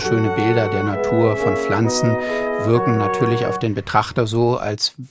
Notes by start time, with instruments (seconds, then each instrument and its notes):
0.00 tuba F#3, trombone F#4, horn A4, trumpet F#5
0.91 tuba G#3, trombone B3, horn G#4, trumpet E5
1.34 tuba A#3, trombone C#4
1.81 tuba B3, trombone D#4, horn F#4, trumpet D#5
2.26 trombone E4, horn G#4
2.72 tuba F#3, trombone F#4, horn A#4, trumpet C#5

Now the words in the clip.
schöne Bilder der Natur von Pflanzen wirken natürlich auf den Betrachter so, als